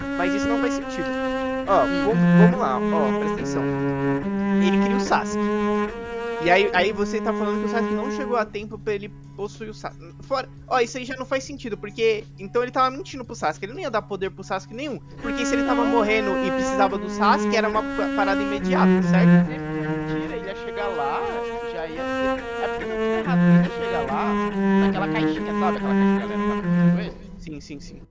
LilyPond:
\new Staff \with { instrumentName = "cello" } { \time 4/4 \tempo 4 = 71 cis'4 c'4 cis'8 f8 gis4 | cis4 g4 gis4 ais4 | gis2 cis2~ | cis1~ |
cis2 cis'4 c'4 | gis4 cis'4 fis8 f8 dis4 | ais2 c'8 ais8 a8 f8 | ais8 gis8 g8 dis8 gis8 g8 gis8 f8 | }